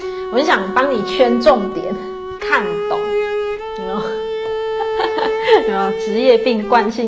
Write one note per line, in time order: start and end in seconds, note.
0.00 2.39 F#4
2.39 3.58 G#4
3.58 6.58 A4
6.61 6.91 G4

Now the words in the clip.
我就想帮你圈重点，看懂，有没有？有没有职业病惯性？